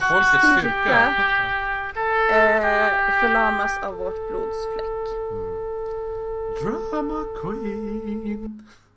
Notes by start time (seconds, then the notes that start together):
0.00 F#4
0.63 G4
1.95 A4
2.61 G4
3.91 A4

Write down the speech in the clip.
folkets Styrka. styrka. eh, förlamas av vårt blods fläck. Drama Queen.